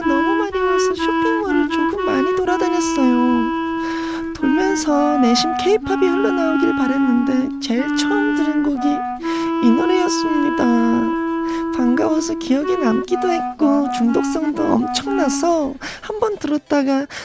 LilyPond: \new Staff \with { instrumentName = "clarinet" } { \time 4/4 \tempo 4 = 124 e'4 fis'4 e'4 d'8 e'8 | fis'4 e'2.~ | e'4 dis'4 b2 | cis'1 |
d'2 b4 e'4~ | e'1~ | e'2 fis'4 b4 | a8 b8 cis'8. d'16 e'8 b8 cis'4 | }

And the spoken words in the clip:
너무 많이 와서 쇼핑몰을 조금 많이 돌아다녔어요. 돌면서 내심 케이팝이 흘러나오길 바랬는데 제일 처음 들은 곡이 이 노래였습니다. 반가워서 기억에 남기도 했고 중독성도 엄청나서 한번 들었다가